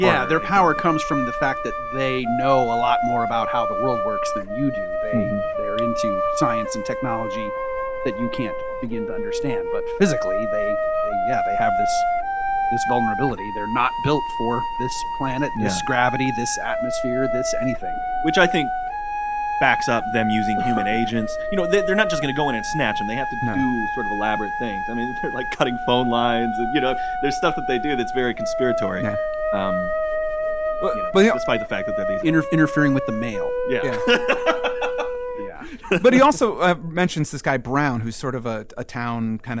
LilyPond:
\new Staff \with { instrumentName = "flute" } { \time 4/4 \tempo 4 = 54 d''2 f''4 d''4 | dis''4 d''4 c''2 | ais'4 dis''4 f''4 g''4 | ais''2 gis''4 e''4 |
fis''4 gis''4 fis''4 dis''4 | gis''2. fis''4~ | fis''4. e''8 dis''2 | e''8 dis''8 cis''4 b'2 | }